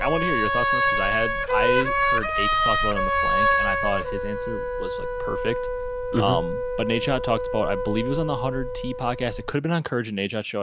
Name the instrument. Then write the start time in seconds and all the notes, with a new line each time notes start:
oboe
0.00 C#5
1.48 B4
1.84 C#5
2.21 D#5
2.94 C#5
4.04 B4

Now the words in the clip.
I want to hear your thoughts on this because I had I heard Aches talk about it on the flank, and I thought his answer was like perfect. Mhm. Um, but Nadeshot talked about, I believe it was on the 100T podcast. It could have been on Courage and Nadeshot show.